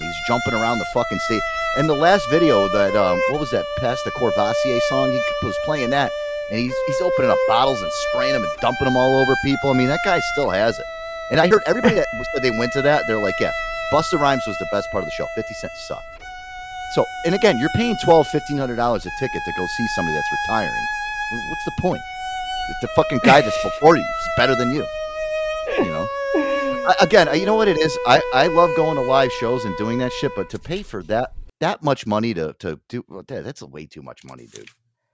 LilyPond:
\new Staff \with { instrumentName = "violin" } { \time 4/4 \tempo 4 = 63 f''4 e''4 d''4 c''8 d''8~ | d''2. c''4 | d''4 g''4 f''4 e''4~ | e''1~ |
e''4 fis''2. | gis''2. fis''4 | dis''4 e''4 dis''4 cis''4~ | cis''8 b'2.~ b'8 | }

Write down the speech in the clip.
He's jumping around the fucking stage. And the last video that, um, what was that? Past the Courvoisier song, he was playing that, and he's he's opening up bottles and spraying them and dumping them all over people. I mean, that guy still has it. And I heard everybody that said they went to that, they're like, yeah, Busta Rhymes was the best part of the show. 50 Cent sucked. So, and again, you're paying $1,200, $1,500 a ticket to go see somebody that's retiring. What's the point? The, the fucking guy that's before you is better than you. You know? I, again, I- you know what it is? I, I love going to live shows and doing that shit, but to pay for that that much money to to do oh, well, that's way too much money, dude.